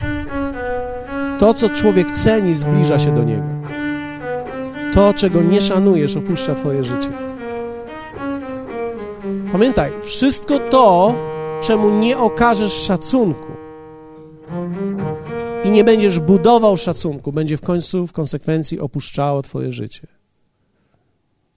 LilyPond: \new Staff \with { instrumentName = "double bass" } { \time 4/4 \tempo 4 = 114 d'8 cis'8 b4 cis'4 d'4~ | d'4 d2 d'4 | b8 c'8 d'4 g2 | c'4 cis'8 c'8 ais4 dis'8 cis'8 |
c'8 ais8 gis8 g8 gis2 | ais4 dis2.~ | dis2.~ dis8 f8 | g8 dis8 ais2. | }